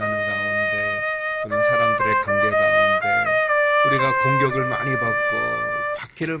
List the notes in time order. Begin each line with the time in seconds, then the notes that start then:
0.00 D#5
1.50 D5
1.99 C5
2.27 D5
2.50 D#5
3.01 F5
3.25 D#5
3.48 D5
3.98 C5
4.49 D5